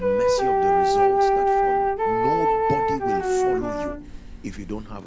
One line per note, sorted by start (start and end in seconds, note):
0.00 0.38 B4
0.38 1.97 G4
1.97 2.98 A4
2.99 3.19 G4
3.19 3.59 F#4
3.60 4.00 D4